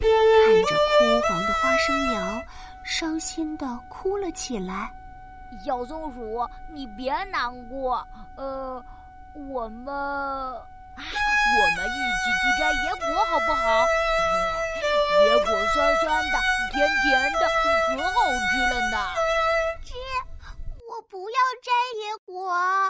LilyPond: \new Staff \with { instrumentName = "violin" } { \time 4/4 \tempo 4 = 97 a'4 d''4 e''2 | fis''1~ | fis''1~ | fis''1~ |
fis''2 gis''4 fis''4~ | fis''4 e''2. | d''4 e''4 fis''4 g''4 | e''4 fis''2 e''4 | }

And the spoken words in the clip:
看着枯黄的花生苗，伤心的哭了起来。小松鼠，你别难过。呃，我们啊，我们一起去摘野果好不好？嘿，野果酸酸的，甜甜的，可好吃了呢。吱，我不要摘野果，